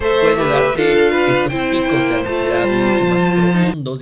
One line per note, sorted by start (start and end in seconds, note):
0.00 0.75 A3
0.00 0.36 A4
0.00 0.36 C5
0.00 0.78 E5
0.36 0.74 G4
0.36 0.76 B4
0.74 1.51 D4
0.74 1.49 F4
0.74 1.11 A4
0.74 1.48 F5
1.11 1.48 B4
1.48 1.87 C4
1.48 2.25 E4
1.48 3.74 C5
1.48 2.23 G5
1.87 2.25 A#3
2.24 2.62 A3
2.24 3.54 F4
2.24 3.74 A5
2.62 3.00 G3
3.01 3.74 F3
3.54 3.73 D#4